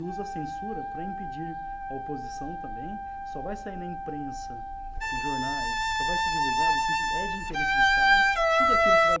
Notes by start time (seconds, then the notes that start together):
0.00 G5
5.00 A5
7.53 G5
8.35 E5